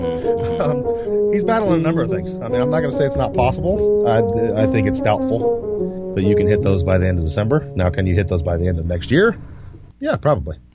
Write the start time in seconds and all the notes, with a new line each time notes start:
0.00 B3
0.24 A#3
0.62 B3
0.84 A#3
1.05 G#3
1.42 F#3
1.65 E3
2.06 F#3
2.50 B3
2.92 C#4
3.32 F#3
3.74 G#3
4.15 A#3
4.57 C4
4.98 C#4
5.16 C4
5.40 A#3
5.61 G#3
5.78 F#3
6.23 G#3
6.60 C#3